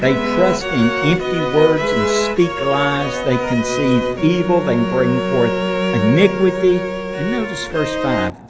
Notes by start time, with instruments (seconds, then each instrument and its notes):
0.00 cello G#3, viola B3, violin B4 E5
0.59 cello A#3, viola F#4, violin C#5 F#5
1.18 cello B3, violin B4 D#5
1.76 cello G#3, viola G#4, violin E5
2.36 cello A#3, viola F#4, violin C#5
2.97 cello B3, violin D#5
3.30 violin B4
3.41 violin A#4
3.55 cello B2, violin B4
4.15 cello F#3, violin A#4 C#5
7.13 cello F#4
7.41 cello F4
7.71 cello D#4, violin C5 D#5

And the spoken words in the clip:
They trust in empty words and speak lies. They conceive evil, they bring forth iniquity. And notice verse 5